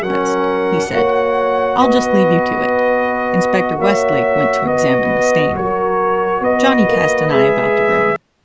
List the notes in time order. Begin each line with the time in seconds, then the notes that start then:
0.00 F#3 C#4 A#4 F#5
0.90 A#3 F#4 C#5
1.78 B3 B4 D#5
3.77 A#3 C#5 E5
4.63 B3 D#5
4.69 B4
5.55 F#3 A#4 C#5
6.40 B3 B4 D#5
6.87 A#3
7.30 G#3 G#4 E5